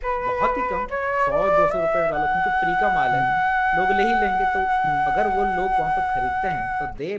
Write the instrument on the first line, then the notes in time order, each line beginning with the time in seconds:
flute
0.02 B4
0.90 C#5
1.30 D5
1.70 E5
2.12 F#5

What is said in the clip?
बहुत ही कम सौ दो सौ रुपए डालो क्योंकि फ्री का माल है। हम्म। लोग ले ही लेंगे तो हम्म। अगर वो लोग वहाँ पर खरीदते हैं तो दे